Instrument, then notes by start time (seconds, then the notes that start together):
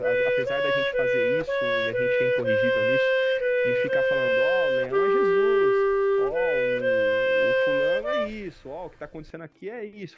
clarinet
0.00 B4
0.45 C#5
0.93 B4
1.47 C#5
1.93 B4
2.43 C5
3.40 B4
3.88 C5
4.90 G4
6.31 B4
6.80 C5
8.03 D5